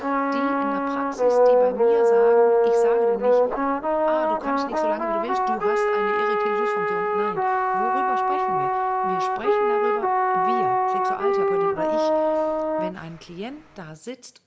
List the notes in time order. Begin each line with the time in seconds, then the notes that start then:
0.00 C#4
1.16 B3
1.75 A#3
3.19 B3
3.55 C#4
3.82 D#4
4.41 C#4
4.72 D#4
4.98 E4
5.28 F#4
5.60 G#4
7.35 F#4
9.44 G#4
10.02 F#4
11.19 G4
11.76 D#4